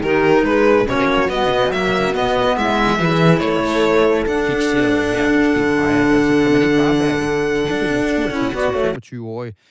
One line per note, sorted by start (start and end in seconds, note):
0.00 0.43 D#3
0.00 0.85 D#4
0.00 0.44 G4
0.00 0.44 A#4
0.43 0.86 G#3
0.43 0.88 G#4
0.43 0.87 B4
0.85 1.29 A#3
0.85 1.27 C#4
0.85 2.56 F#4
0.85 1.29 C#5
1.29 1.71 B3
1.29 1.69 B3
1.29 1.72 D#5
1.69 2.12 F#3
1.69 2.14 A#3
1.69 2.14 E5
2.12 2.98 B3
2.12 2.57 B3
2.12 2.57 D#5
2.56 2.98 G#3
2.56 2.98 E4
2.56 3.39 E5
2.98 3.40 E3
2.98 4.28 E4
2.98 3.43 G#4
3.39 4.25 A3
3.39 8.54 A4
3.39 4.24 C#5
4.26 5.54 D4
4.26 8.31 D4
4.26 8.95 F#5
5.55 7.67 D3
7.68 8.30 D4
8.30 8.52 C#4
8.30 8.52 E4
8.53 8.73 B3
8.53 8.95 F#4
8.53 8.72 D5
8.72 8.95 A3
8.72 8.94 C#5